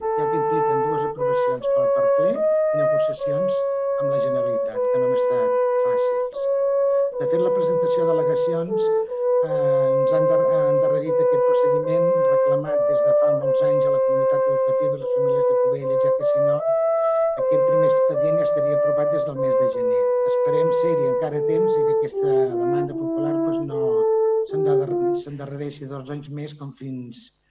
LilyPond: \new Staff \with { instrumentName = "horn" } { \time 4/4 \tempo 4 = 76 a'4. b'8 cis''4 dis''4 | cis''2 b'2 | cis''4 b'2 a'8 b'8 | c''2 b'4 c''4 |
d''4 c''2 b'4 | c''8 d''8 e''4 c''4 d''4~ | d''8 c''8 b'2 a'4 | g'8 f'8 e'4 a'4 g'8 f'8 | }